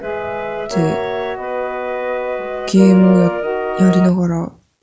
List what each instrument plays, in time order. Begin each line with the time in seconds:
0.00 bassoon G#3, saxophone G#4, clarinet B4, flute E5
0.68 bassoon A#3, saxophone F#4, clarinet C#5
1.36 bassoon B3, clarinet B4, flute D#5
2.38 bassoon G#3
2.73 bassoon A#3, saxophone F4, clarinet A#4, flute D5
3.41 bassoon D#3, saxophone F#4, flute D#5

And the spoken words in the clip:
でゲームをややりながら